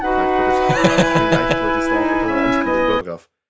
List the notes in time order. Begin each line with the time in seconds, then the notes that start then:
0.00 D#4 F#4 B4 F#5
0.74 E4 G#5
1.91 D#4
2.26 C#4 E5
2.64 B3 D#5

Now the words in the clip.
Vielleicht war das, vielleicht war das da eine Anspielung da drauf.